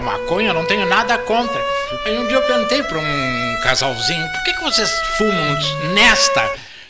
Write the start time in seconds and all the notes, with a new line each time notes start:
0.01 B4
1.41 C#5
1.87 D5
2.80 E5
3.76 F#5
4.69 E5
5.62 C#5